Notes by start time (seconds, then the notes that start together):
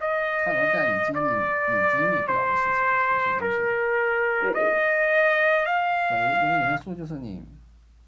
0.00 D#5
1.14 D5
2.27 C5
3.40 A#4
4.54 D#5
5.65 F5